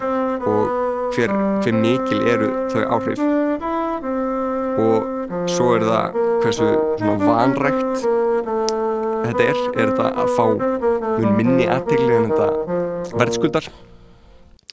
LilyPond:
\new Staff \with { instrumentName = "bassoon" } { \time 4/4 \tempo 4 = 142 c'4 b2 g4 | c'2.~ c'8 d'8~ | d'8 e'4 c'2~ c'8~ | c'8 f2 ais4 dis8~ |
dis8 dis'8 d'8 cis'8 c'4 ais4 | a2 b4 c'4 | b4 c'8 ais8 a8 g8 f4 | ais4 dis4 f4 ais,4 | }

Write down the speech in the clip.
og hver, hver mikil eru þau áhrif. Og svo er það hversu vanrægt þetta er, er þetta að fá mun minni aðtegli en þetta verðskuldar.